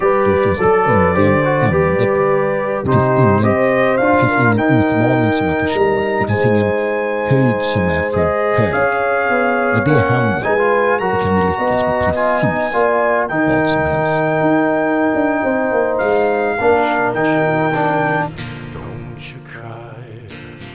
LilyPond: <<
  \new Staff \with { instrumentName = "trumpet" } { \time 4/4 \tempo 4 = 105 d''1~ | d''4 c''4 dis''4 f''4 | g''2 ais''4 gis''4~ | gis''2~ gis''16 dis''4 f''8.~ |
f''4~ f''16 fis''4 gis''4 ais''8.~ | ais''4~ ais''16 gis''2 g''8.~ | g''1 | f''2 g''2 | }
  \new Staff \with { instrumentName = "horn" } { \time 4/4 b'4 a'8 b'8 c''4 b'4~ | b'4 g'4 c''4. ais'8~ | ais'2. c''4~ | c''2.~ c''16 cis''8.~ |
cis''2~ cis''16 b'4 ais'8.~ | ais'16 dis''2 d''4 ais'8.~ | ais'2. c''4~ | c''4 ais'2. | }
  \new Staff \with { instrumentName = "trombone" } { \time 4/4 g'4 a'4 g'8 fis'8 g'4~ | g'4 dis'4 g'4 f'4 | dis'1~ | dis'2~ dis'16 gis'4.~ gis'16~ |
gis'4~ gis'16 cis'4 dis'16 f'8. fis'8.~ | fis'4~ fis'16 f'8 dis'8 f'4 dis'8.~ | dis'1~ | dis'4 d'4 dis'4 d'4 | }
  \new Staff \with { instrumentName = "tuba" } { \time 4/4 g4 fis4 d4 g4~ | g4 c4 c'4 d'4 | dis'2 g4 gis4~ | gis2.~ gis16 cis'8.~ |
cis'16 b4 ais4 gis4 fis8.~ | fis16 b2 ais4 dis8.~ | dis4~ dis16 dis'4~ dis'16 d'8 c'8 ais8 | gis4 ais4 dis2 | }
>>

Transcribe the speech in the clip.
då finns det ingen ände på. Det finns ingen, det finns ingen utmaning som är för svår. Det finns ingen höjd som är för hög. När det händer, då kan vi lyckas med precis vad som helst. Hush my children, don't you cry.